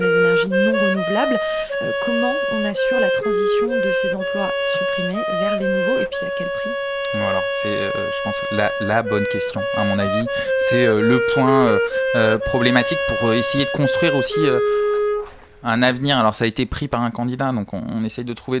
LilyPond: \new Staff \with { instrumentName = "clarinet" } { \time 4/4 \tempo 4 = 126 ais'4 c''8 cis''8 dis''4. cis''8~ | cis''4.~ cis''16 c''4 gis'4 c''16~ | c''8. cis''2 dis''4 c''16~ | c''8. cis''2.~ cis''16~ |
cis''2. b'4 | cis''4 dis''8 cis''8 c''4 ais'4 | gis'8 ais'8 c''4 cis''2~ | cis''4 c''4 gis'2 | }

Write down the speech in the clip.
les énergies non renouvelables. comment on assure la transition de ces emplois supprimés vers les nouveaux, et puis à quel prix? Voilà, c'est, je pense, la, bonne question, à mon avis. C'est le point problématique pour essayer de construire aussi un avenir, alors ça a été pris par un candidat, donc on, essaye de trouver